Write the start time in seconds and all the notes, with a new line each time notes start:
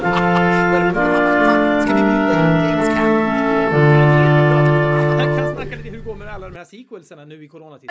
0.00 F3 F4 A4 F5
0.92 A#3 D4 F4 D5
1.38 A3
1.85 G3 A#4 E5
2.31 E3
2.77 A3 A4
3.24 C#4
3.71 D3 F4 D5